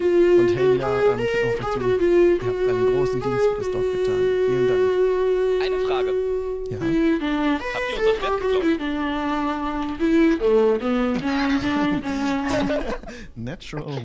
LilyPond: \new Staff \with { instrumentName = "viola" } { \time 4/4 \tempo 4 = 150 f'4. fis'8 gis'4 ais'4 | gis'8 fis'8 f'4 fis'2 | gis'4 fis'2.~ | fis'1~ |
fis'4 e'4 d'4 b'4 | a'8 g'8 fis'8 e'8 d'2~ | d'4 e'4 a4 b4 | cis'4 d'4 cis'2 | }